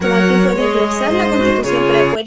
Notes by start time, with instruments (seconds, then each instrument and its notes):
0.00 cello F#3, clarinet A#4, violin C#5 F#5
0.52 cello G#3, clarinet G#4, violin D#5
1.08 cello G#2, violin C5
1.36 clarinet F#4
1.62 cello C#3, clarinet F4, violin G#4 C#5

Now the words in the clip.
tomado el tiempo de desglosar la constitución para poder